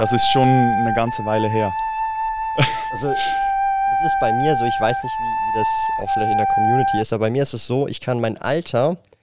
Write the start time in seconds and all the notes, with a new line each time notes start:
0.00 G5
1.04 A5
3.03 G5
5.01 A5
6.05 G5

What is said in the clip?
Also ist schon eine ganze Weile her. Also das ist bei mir so, ich weiß nicht, wie, wie das auch vielleicht in der Community ist, aber bei mir ist es so, ich kann mein Alter,